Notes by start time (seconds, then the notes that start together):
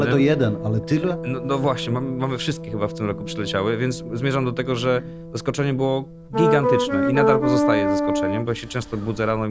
0.00 E3
6.32 A3
6.60 B3
6.86 C#4
7.13 A3
7.39 D4